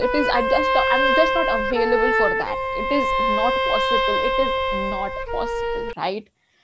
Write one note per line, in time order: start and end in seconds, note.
0.00 0.33 B4
0.33 1.74 C5
1.74 2.44 A4
2.46 5.26 C5
5.26 5.93 A#4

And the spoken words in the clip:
It is i just i'm just not available for that. It is not possible. It is not possible right?